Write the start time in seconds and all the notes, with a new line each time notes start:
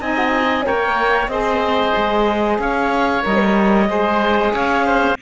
0.00 C4 D#4 D#5 G#5
0.64 A#3 A#4 C#5 G5
1.27 C4 G#4 C5 D#5
1.96 G#3
2.58 C#4 C#5 F5
3.21 G3 A#4 D#5
3.87 G#3 G#4 C5
4.53 C#4 C#5 F5
4.85 C5